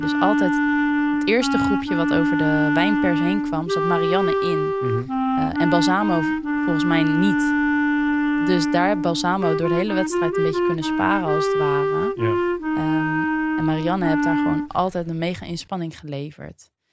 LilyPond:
\new Staff \with { instrumentName = "clarinet" } { \time 4/4 \tempo 4 = 131 d'2. cis'4 | d'1 | g'2. c'4 | d'4 dis'4 d'2~ |
d'1~ | d'8 g'8 f'8 dis'8 f'8 g'8 f'8 dis'8~ | dis'8 g'2 f'4 dis'8~ | dis'2~ dis'8 d'4. | }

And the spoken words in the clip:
Dus altijd het eerste groepje wat over de wijnpers heen kwam, zat Marianne in. Mhm. Eh, en Balsamo volgens mij niet. Dus daar heeft Balsamo door de hele wedstrijd een beetje kunnen sparen als het ware. ja. Ehm, en Marianne heeft daar gewoon altijd een mega inspanning geleverd.